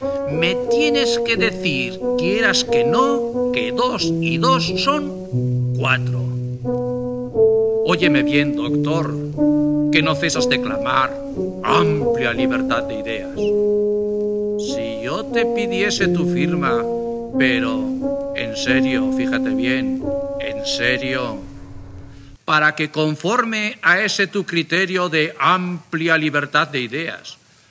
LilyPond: \new Staff \with { instrumentName = "tuba" } { \time 4/4 \tempo 4 = 90 cis'8 b8 ais4 fis4 b4 | ais4 b4 e4 fis4 | b,2 b4 a4 | d'4 d4 d'4 cis'8 b8 |
cis'4 fis8 gis8 ais8 c'8 cis'4 | gis2 cis'4 ais4 | f4 ais4 c'4 cis'4 | c'2 cis'2 | }